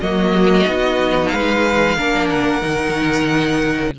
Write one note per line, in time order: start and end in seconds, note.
0.00 0.67 F#3
0.00 0.65 A#3
0.00 1.32 F#4
0.00 1.29 D#5
0.65 1.32 B3
0.65 1.95 D#4
1.29 1.96 G#3
1.29 1.96 B4
1.29 2.26 F5
1.96 2.61 A#3
1.96 2.61 D4
1.96 3.91 A#4
2.29 3.91 F#5
2.61 3.91 D#3
2.61 3.91 D#4